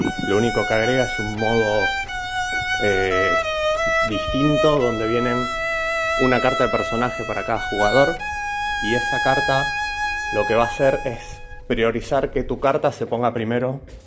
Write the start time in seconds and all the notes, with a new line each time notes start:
0.00 F#5
1.37 G5
2.08 F#5
3.10 E5
3.42 D#5
3.76 E5
4.11 D#5
4.80 E5
7.56 F#5
8.18 G#5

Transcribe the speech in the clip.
lo único que agrega es un modo eh, distinto donde vienen una carta de personaje para cada jugador y esa carta lo que va a hacer es priorizar que tu carta se ponga primero,